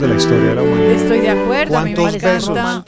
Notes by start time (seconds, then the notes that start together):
0.00 E3 B3 E4 G4
0.31 C4
0.55 F#3 A3 D4 A4
1.10 G3 B4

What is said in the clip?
de la historia de la humanidad. Estoy de acuerdo. A mí me ¿Cuántos encanta. besos, encanta.